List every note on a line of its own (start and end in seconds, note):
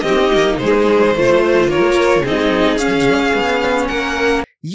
0.00 0.30 C4
0.00 1.14 D#4
0.00 0.58 G4
0.00 0.55 D#5
0.33 0.60 A#3
0.58 1.15 G#3
0.58 1.16 G#4
0.58 1.68 C5
1.15 1.67 A3
1.15 2.24 F4
1.15 1.69 C5
1.67 2.22 A#3
1.67 2.21 A#4
1.67 2.25 C#5
2.21 2.77 C4
2.21 2.79 D#4
2.21 3.86 G#4
2.21 2.78 D#5
2.77 3.32 C#4
2.77 4.44 C#4
2.77 3.87 F5
3.33 3.88 B3
3.87 4.44 A#3
3.87 4.44 A#4
3.87 4.42 F#5